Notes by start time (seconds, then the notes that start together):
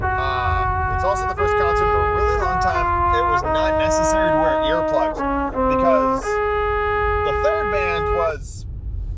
0.01 F#4
1.37 G#4
2.40 F#4
2.74 F4
3.43 D#4
5.17 C#4
5.53 C4
6.22 G#4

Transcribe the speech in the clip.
Uh, it's also the first concert in a really long time. It was not necessary to wear earplugs because the third band was